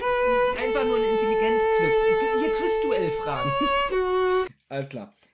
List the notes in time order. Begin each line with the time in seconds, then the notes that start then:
0.00 B4
0.59 A4
3.35 C#5
3.91 F#4